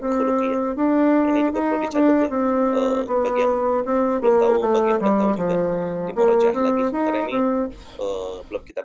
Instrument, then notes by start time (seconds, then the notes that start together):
bassoon
0.00 C4
0.76 D4
1.53 D#4
1.92 D4
2.29 C4
3.07 B3
3.85 C4
4.21 A#3
4.60 A3
5.00 G3
5.36 F3
6.14 A#3
6.53 C4
6.91 D#4
7.30 C4